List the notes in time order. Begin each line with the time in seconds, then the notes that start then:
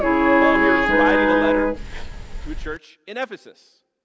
0.00 C#3 E4 G#4 C#5
0.86 G#3 D#4 B4